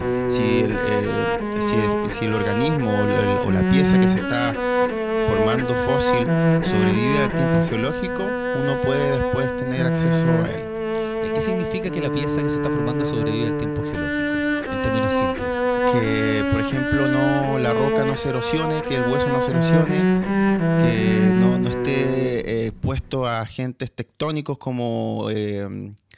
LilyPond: \new Staff \with { instrumentName = "cello" } { \time 4/4 \tempo 4 = 86 b,4 b8 ais8 gis4 ais4 | b4 fis4 cis'8 b8 a4 | b4 e8 fis8 gis8 e8 b4~ | b2 e4 a4~ |
a4 d2. | d'4 c'4 b4 cis'4 | d'4 a4 ais4 b4 | e8 fis8 g8 e8 fis4 b,4 | }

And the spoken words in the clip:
Si el, eh, si, el organismo o o la pieza que se está formando fósil sobrevive al tiempo geológico, uno puede después tener acceso a él. ¿Qué significa que la pieza que se está formando sobrevive al tiempo geológico? En términos simples. que por ejemplo no la roca no se erosione, que el hueso no se erosione, que no, no esté eh, expuesto a agentes tectónicos como eh,